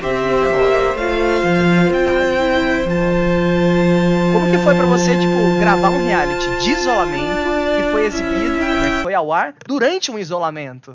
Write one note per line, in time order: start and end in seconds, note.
0.00 0.49 C4
0.00 0.95 G4
0.00 7.15 C5
0.00 0.97 E5
0.49 0.94 A#3
0.94 1.42 A3
0.94 2.39 F4
0.94 1.92 F5
1.42 1.90 F3
1.90 2.85 C4
1.90 2.88 G5
2.39 2.86 E4
2.85 6.17 F3
2.85 8.11 F4
2.85 8.60 A5
6.17 7.12 F4
7.15 8.10 D4
7.15 8.11 D5
8.10 9.05 C#4
8.10 9.05 E4
8.10 9.05 E5
8.60 9.05 G5